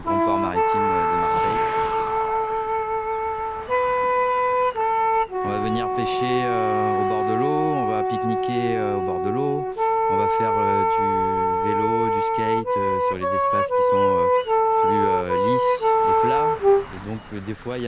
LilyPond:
\new Staff \with { instrumentName = "saxophone" } { \time 4/4 \tempo 4 = 114 e'4 a'2.~ | a'2. b'4~ | b'4 a'4 fis'2~ | fis'1~ |
fis'2~ fis'8 a'4.~ | a'1 | b'4 cis''4 b'4. a'8~ | a'4 b'4 a'4. g'8 | }